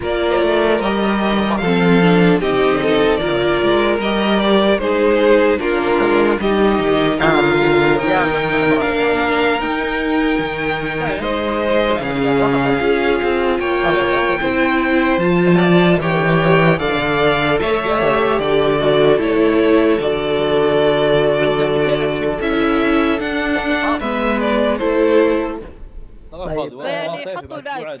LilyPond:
<<
  \new Staff \with { instrumentName = "violin" } { \time 4/4 \tempo 4 = 75 d''4 dis''4 f''4 dis''4 | d''4 dis''8 d''8 c''4 ais'4 | dis''4 f''4 g''4 f''4 | g''2 dis''4 f''4~ |
f''4 g''2 a''4 | g''4 f''4 e''4 d''4 | cis''4 d''2. | e''4 fis''4 e''8 d''8 c''4 | }
  \new Staff \with { instrumentName = "violin" } { \time 4/4 ais'2 a'4 g'8 a'8 | ais'2 gis'4 f'4 | g'4 ais'2.~ | ais'2 c''4 gis'4~ |
gis'4 cis''4 c''4. d''8 | cis''4 d''4 cis''4 a'4~ | a'1~ | a'2 b'4 a'4 | }
  \new Staff \with { instrumentName = "viola" } { \time 4/4 f'4 g'4 c'8 d'8 dis'4 | f'4 g'4 dis'4 d'4 | dis'4 f'4 dis'4 d'4 | dis'2. cis'4 |
f'2 e'4 f'4 | g'4 a'4. g'4 fis'8 | e'4 fis'2. | e'4 d'4 b4 e'4 | }
  \new Staff \with { instrumentName = "cello" } { \time 4/4 ais8 a8 g4 f4 c'4 | ais8 gis8 g4 gis4 ais8 gis8 | g8 dis8 d4 dis4 ais4 | dis'4 dis4 gis4 cis4 |
cis'8 c'8 ais4 c'4 f4 | e4 d4 a4 d4 | a4 d2. | cis'4 d'4 gis4 a4 | }
>>